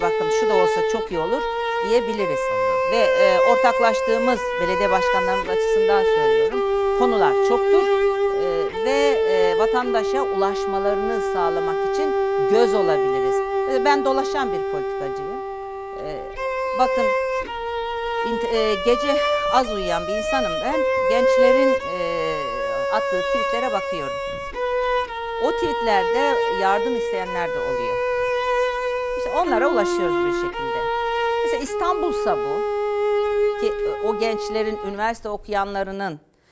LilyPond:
\new Staff \with { instrumentName = "violin" } { \time 4/4 \tempo 4 = 55 a'4 ais'4 c''2 | b'4 a'4 g'2 | a'4 g'2.~ | g'2. c''4 |
ais'4 d''4 dis''4 c''4 | cis''2~ cis''8 b'8 ais'4~ | ais'4 b'2 f'4 | ais'4 gis'2. | }